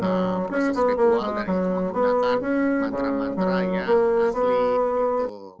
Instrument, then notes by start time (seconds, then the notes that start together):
bassoon
0.00 F#3
0.49 C#4
0.74 B3
0.96 A#3
1.20 G#3
1.46 F#3
1.92 B3
2.40 C#4
2.91 C#3
3.36 F#3
3.86 A#3
4.32 B3